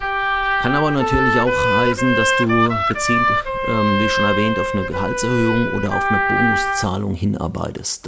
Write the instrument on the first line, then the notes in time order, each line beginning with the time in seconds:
oboe
0.00 G4
0.98 A4
1.46 B4
1.97 C5
2.48 D5
2.69 E5
2.94 D5
3.44 C5
4.92 B4
5.89 G4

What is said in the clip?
Kann aber natürlich auch heißen, dass du gezielt, ähm, wie schon erwähnt, auf eine Gehaltserhöhung oder auf eine Bonuszahlung hinarbeitest.